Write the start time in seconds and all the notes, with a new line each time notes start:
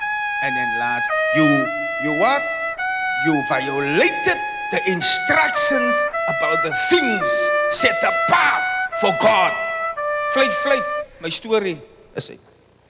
0.00 G#5
1.09 D#5
1.64 E5
2.77 F#5
3.32 G#5
5.00 F#5
5.54 D5
6.12 E5
6.69 F#5
7.19 D5
7.79 E5
8.33 F#5
8.91 E5
9.96 D5